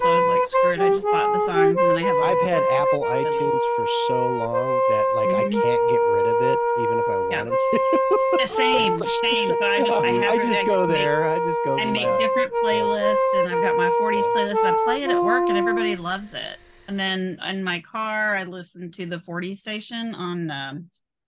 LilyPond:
\new Staff \with { instrumentName = "saxophone" } { \time 4/4 \tempo 4 = 120 b'4 c''8 g'8 gis'4 g'8 c''8 | b'4 c''4 ais'2~ | ais'4 c''2 ais'4~ | ais'2. c''4~ |
c''4 a'4 ais'2~ | ais'1 | c''4 ais'4 c''4 ais'4~ | ais'4 a'4 f'2 | }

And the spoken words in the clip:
So I was like, screw it. I just bought the songs and then I have. a I've had Apple playlist. iTunes for so long that like I Mhm. can't get rid of it, even if I Yeah. wanted to. The same, same. So I just I have I just go make- there. I just go. I make my- different playlists and I've got my 40s playlist. And I play it at work and everybody loves it. And then in my car, I listen to the 40 station on um,